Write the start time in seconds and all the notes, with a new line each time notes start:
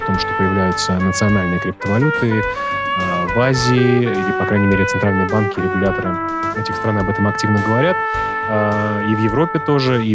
0.00 A4
0.98 C#5
1.79 B4
2.01 A#4
2.29 B4
2.54 C#5
3.27 B4
3.52 A4
3.76 G4
4.05 F#4
4.54 B4
5.04 A4
5.29 G4
5.56 F#4
6.04 E4
6.55 A4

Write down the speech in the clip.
том, что появляются национальные криптовалюты э, в Азии, или, по крайней мере, центральные банки и регуляторы этих стран об этом активно говорят. Э, и в Европе тоже, и